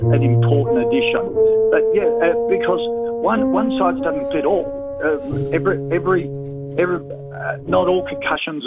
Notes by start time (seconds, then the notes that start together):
0.00 A#2
0.65 A#3
1.33 A3
1.99 A#3
3.34 C4
3.97 C#4
5.31 C#3
7.69 C#4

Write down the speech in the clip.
an important addition. But yeah, uh, because one one size doesn't fit all. Um, every every every uh, not all concussions